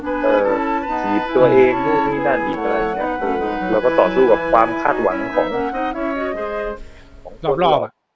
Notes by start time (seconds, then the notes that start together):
0.00 B3 D4 B4 G#5
0.43 C#4 E4 A4 A5
0.81 B3 B4
0.88 D#4
1.24 E4
1.31 G#5
1.69 C#4 C#5 A5
2.10 B3 G#4 G#5
2.52 A3 C#5 F#5
2.96 B3 D#4 B4
3.19 A3 C#4
3.38 G#3 D#4
3.59 F#3
3.79 E3 E4 G#5
4.03 F#3
4.24 E3
4.69 E4
4.85 D#4 F#4
5.07 C#4 E4 E5
5.28 B3 D#4
5.49 A#3 C#4 F#5
5.72 C4 D#4 D#5
5.92 C#4 E4 C#5 E5
6.14 F#4 D#5
6.33 G#3 G#4 C5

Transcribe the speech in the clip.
เออถีบตัวอืมเองนู่นนี่นั่นอีกอะไรเงี้ยเออแล้วก็ต่อสู้กับความคาดหวังของของคนรอบๆอะ